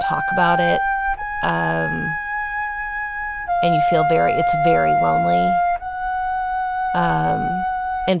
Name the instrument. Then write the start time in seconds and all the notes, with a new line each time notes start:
flute
0.00 G5
1.16 G#5
3.47 F5
5.78 F#5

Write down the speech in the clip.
talk about it. Um, and you feel very it's very lonely um in